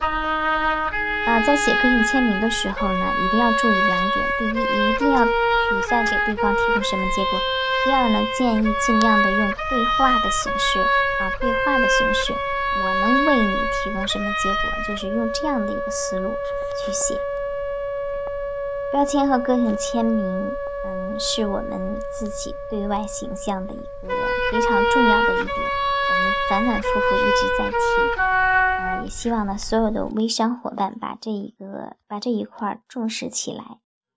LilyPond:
\new Staff \with { instrumentName = "oboe" } { \time 4/4 \tempo 4 = 66 dis'4 gis'2 cis''4~ | cis''4 c''8 ais'4 gis'8 ais'8 c''8~ | c''4. cis''4 dis''4 cis''8~ | cis''8 c''4 cis''2 dis''8~ |
dis''8 cis''2.~ cis''8~ | cis''1~ | cis''2~ cis''8 b'8 ais'4 | cis''4. b'4 ais'8 fis'4 | }